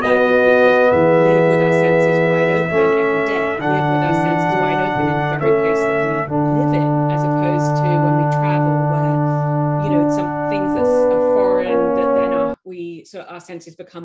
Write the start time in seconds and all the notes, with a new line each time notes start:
0.00 B3 F#4 D#5
0.90 E3 G#4 E5
2.69 A3 C#4 A4
3.59 D3 D4 F#5
4.04 E3
4.49 F#3
4.95 D3
5.39 A3 C#4 E5
6.27 D3 D4 F#5
9.86 D4
10.76 B3 B4
11.64 A#3 C#4 C#5